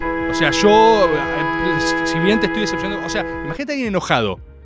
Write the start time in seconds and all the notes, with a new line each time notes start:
0.00 E3 E4 G#4 B4